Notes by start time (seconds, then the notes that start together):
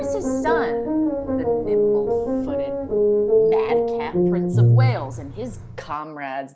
0.00 C#4
0.23 C4
0.47 A#3
0.85 D#4
1.05 C#4
1.27 C4
1.43 A#3
1.64 G#3
2.06 A#3
2.26 C4
2.47 C#4
2.89 G#3
3.27 A3
3.68 A#3
4.13 F3
4.52 A#2